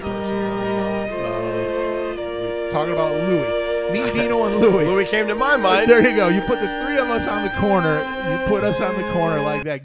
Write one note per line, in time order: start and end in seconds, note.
0.00 1.09 G3
0.00 1.07 G4
0.00 1.07 A#4
0.00 2.16 D#5
1.09 2.16 A3
1.09 5.36 F4
1.09 2.16 C5
2.16 5.34 A#3
2.16 7.52 A#4
2.16 5.37 D5
5.34 6.42 D#4
5.34 9.63 D#4
5.34 8.58 G5
6.44 7.51 D4
7.52 8.58 C4
7.52 9.63 C5
8.58 9.63 G#3
8.58 9.63 G#5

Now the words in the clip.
person that we know. Uh, we're talking about Louis. Me, Dino, and Louis. Louis came to my mind. There you go. You put the three of us on the corner. You put us on the corner like that.